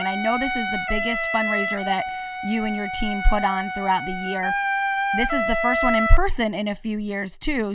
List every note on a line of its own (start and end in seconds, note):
0.00 0.87 F#5
0.87 1.76 E5
1.77 4.42 F#5
4.42 5.29 G5
5.29 6.17 E5